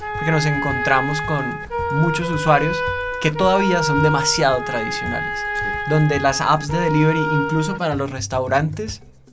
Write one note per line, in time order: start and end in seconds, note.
0.00 1.67 G#4
1.70 2.20 A#4
2.20 3.31 B4
3.34 4.45 A#4
4.45 6.68 G#4
6.69 7.79 A#4